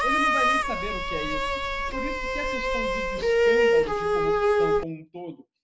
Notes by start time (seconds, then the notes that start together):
0.00 D#5
0.62 C#5
1.91 C5
3.22 A#4
3.87 G#4